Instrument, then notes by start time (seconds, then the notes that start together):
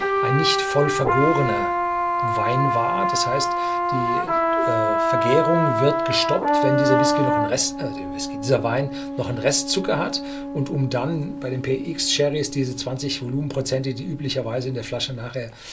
trombone
0.00 G4
1.07 F4
4.27 E4
6.43 D4
7.50 C#4